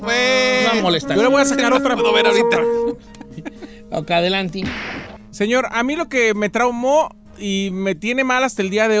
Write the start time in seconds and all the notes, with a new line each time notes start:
0.00 G#3
1.00 C#4
1.96 A#3
2.93 G#3